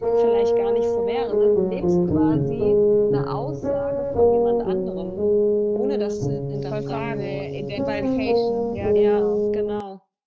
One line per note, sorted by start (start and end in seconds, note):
0.01 1.30 A#3
1.30 1.55 G#3
1.55 1.81 F#3
1.82 2.08 F3
2.09 2.33 D#3
2.33 2.58 C#3
2.59 3.10 G#3
3.10 3.61 C#3
3.63 4.14 C#4
4.15 4.65 A#3
4.65 5.16 F#3
5.16 6.20 G#3
6.21 7.76 C#3
7.76 8.01 C#4
8.01 8.26 C4
8.26 8.77 A#3
8.83 9.80 G#3